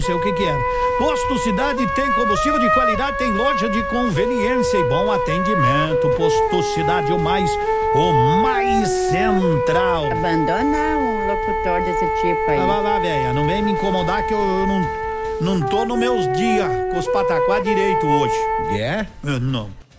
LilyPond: \new Staff \with { instrumentName = "flute" } { \time 4/4 \tempo 4 = 102 b'2. cis''4 | dis''4 cis''2 b'4~ | b'4 cis''4 b'8 a'8 gis'4~ | gis'4 a'4. g'8 fis'4 |
b'4 a'2.~ | a'1~ | a'2~ a'8 g'8 fis'4~ | fis'4 b'4 a'2 | }